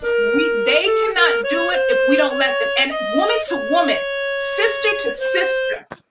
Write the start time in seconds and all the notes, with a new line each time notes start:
0.02 A#4
0.84 A4
1.16 A#4
1.43 C#5
1.72 C5
2.29 C#5
2.89 D#5
3.47 C#5
5.18 C5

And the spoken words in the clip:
We they cannot do it if we don't let them. And woman to woman, sister to sister,